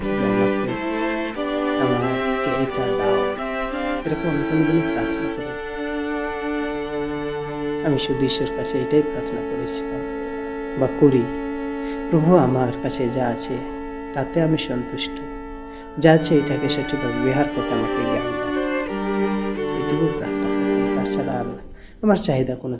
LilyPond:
<<
  \new Staff \with { instrumentName = "violin" } { \time 4/4 \tempo 4 = 89 b'4 c''4 d''4 e''4 | d''4 e''8 f''8 g''2 | fis''1 | e''1~ |
e''1~ | e''1 | fis''2 d''4. c''8 | ais'4 a'4 g'2 | }
  \new Staff \with { instrumentName = "violin" } { \time 4/4 g'4 a'4 g'2~ | g'2 a'2~ | a'1~ | a'1~ |
a'1~ | a'1~ | a'2 g'4 fis'4 | g'4 fis'4 d'2 | }
  \new Staff \with { instrumentName = "viola" } { \time 4/4 d'4 e'4 d'4 c'4 | g4 c'8 d'8 e'2 | d'1 | cis'1~ |
cis'1~ | cis'1 | d'1~ | d'2 ais2 | }
  \new Staff \with { instrumentName = "cello" } { \time 4/4 g4 a4 b4 c'4 | b4 c'4 cis'2 | d'2 d2 | a1~ |
a1~ | a1 | d4 d'4 ais8 c'8 d'4 | g4 d4 g2 | }
>>